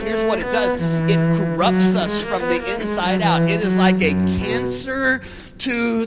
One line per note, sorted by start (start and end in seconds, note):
0.00 0.40 A3
0.42 0.79 B3
0.79 1.59 E3
1.59 1.99 F#3
2.05 2.22 G#3
2.22 2.40 A#3
2.40 2.60 B3
2.60 2.80 A#3
2.82 3.02 G#3
3.04 3.20 F#3
3.20 3.61 E3
3.61 4.01 F#3
4.01 4.40 F#2
4.40 4.80 B2